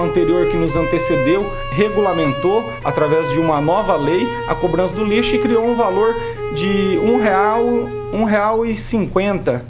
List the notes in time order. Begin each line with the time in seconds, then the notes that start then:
0.00 G#4
0.68 C5
1.40 C#5
2.82 B4
3.54 A#4
4.93 G#4
5.64 A#4
6.35 G#4